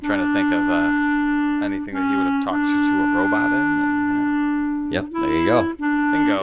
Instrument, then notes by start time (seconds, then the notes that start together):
clarinet
0.02 D4
1.89 C#4
2.48 D4
5.11 E4
5.78 D4